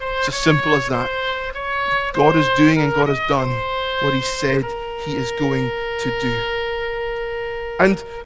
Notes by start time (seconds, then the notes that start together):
0.00 C5
0.31 C#5
0.91 C5
1.54 C#5
2.13 C5
2.75 A#4
3.05 D#5
3.37 C5
4.61 A#4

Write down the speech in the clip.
It's as simple as that. God is doing and God has done what he said he is going to do. And